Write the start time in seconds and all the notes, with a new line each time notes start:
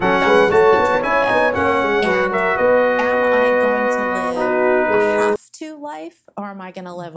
0.00 F#3 C#4 A4 F#5
0.24 G#3 B4
0.50 A3 F#4 C#5 A5
0.77 B3
1.02 C#4 E4 G#5
1.26 B3 D#4
1.52 A#3 C#4 F#5
1.82 G#3
2.04 F#3 F#4 B4
2.31 A#4 E5
2.56 B3 B4 D#5
4.35 D#4 F#4 B4
4.88 G#3 G#4